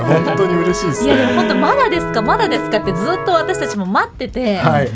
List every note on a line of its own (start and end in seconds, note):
0.00 0.47 E3
0.00 0.94 E4
0.00 2.85 G#4
0.00 0.94 C#5
0.50 0.96 F#3
0.94 1.43 G#3
0.94 1.88 D#4
0.94 2.82 B4
1.44 1.90 F#3
1.89 2.37 E3
1.89 3.74 E4
2.37 2.82 D#3
2.82 3.74 C#3
2.82 3.32 A#4
2.82 3.30 C#5
3.31 3.74 G#4
3.31 3.74 B4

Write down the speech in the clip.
本当に嬉しいです、ね、いやでも本当まだですか？まだですか？ってずっと私たちも待ってて、はい。